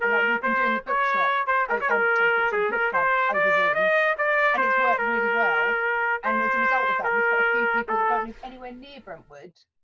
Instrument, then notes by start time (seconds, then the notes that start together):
trumpet
0.00 A#4
0.42 C5
0.87 C#5
1.47 C5
1.69 A#4
1.80 C#5
1.90 A#4
2.52 G#4
2.71 A#4
2.93 C5
3.33 D5
3.74 D#5
4.18 D5
4.57 C5
4.98 A#4
6.24 C5
7.03 A#4
7.88 A4